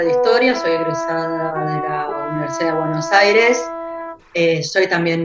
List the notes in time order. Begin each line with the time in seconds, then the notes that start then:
0.00 B3
0.51 E4
1.55 F#4
2.10 E4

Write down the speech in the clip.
de historia, soy egresada de la Universidad de Buenos Aires, eh, soy también